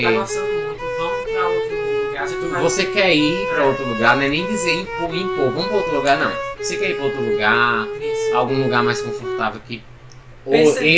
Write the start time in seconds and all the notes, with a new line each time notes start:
0.00 A4
0.27 G#4
0.78 B4
1.25 A4
1.69 G#4
2.19 F#4
3.16 B4
3.62 C#5
4.35 B4
4.85 A#4
5.10 F#4
5.58 B4
6.08 C#5
6.57 G#4
8.00 A4
8.47 G#4
9.22 F#4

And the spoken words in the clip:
tá gostando muito, vamos pra outro lugar. Tu- vai Você quer ir pra É. outro lugar, não é nem dizer impor, impor, vamos pra outro lugar, não. É. Você quer ir pra outro lugar, Isso. algum lugar mais confortável que ou Perceber.